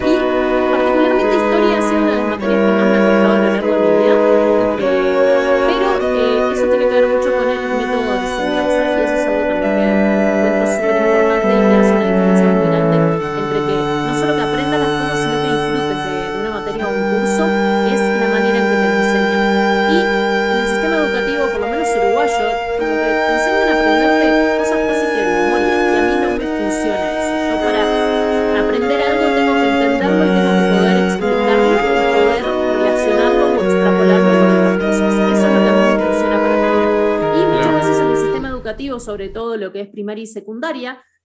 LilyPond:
<<
  \new Staff \with { instrumentName = "violin" } { \time 4/4 \tempo 4 = 50 b'2 cis''4 b'4 | cis''4 dis''8 b'8 fis''2 | e''2. fis''4~ | fis''2 g''2~ |
g''2 f''4 g''4~ | g''8 gis''4. fis''2 | f''4 fis''4 f''4 dis''4 | cis''4 dis''8 cis''8 b'4 ais'4 | }
  \new Staff \with { instrumentName = "clarinet" } { \time 4/4 fis'4 gis'4 ais'4 gis'4 | fis'2. b'4~ | b'4 a'2.~ | a'2 ais'2~ |
ais'1~ | ais'2. gis'4~ | gis'4 ais'4 gis'4 fis'8 gis'8 | ais'2~ ais'8 gis'4 g'8 | }
  \new Staff \with { instrumentName = "horn" } { \time 4/4 dis'2 e'4 dis'4 | cis'4 b2 d'4~ | d'4 cis'8 b8 cis'4 d'4~ | d'1~ |
d'2. dis'4~ | dis'4 f'4 dis'2 | cis'2 b8 cis'8 dis'8 f'8 | fis'8 e'8 dis'2. | }
  \new Staff \with { instrumentName = "cello" } { \time 4/4 b4 gis4 g4 gis4 | ais4 b2. | g4 a8 g8 fis8 e8 d4~ | d2 g2~ |
g4.~ g16 ais4~ ais16 dis'4~ | dis'8. d'4~ d'16 dis'4 c'4 | cis'4 fis4 gis8 ais8 b4 | fis4 g4 gis4 dis4 | }
>>